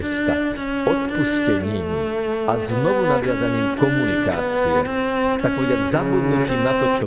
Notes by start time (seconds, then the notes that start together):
0.01 D4
0.56 C#4
1.09 D4
1.61 A3
2.69 B3
3.25 C#4
3.77 D4
4.34 B3
4.85 C4
5.39 C#4
5.95 C#3
6.48 C4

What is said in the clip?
stať. Odpustením a znovu nadviazaním komunikácie, tak povedať zabudnutím na to, čo